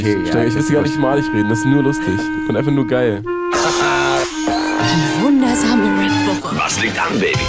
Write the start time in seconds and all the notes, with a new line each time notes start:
0.00 D#4
3.23 F4
4.30 D#4
5.35 D4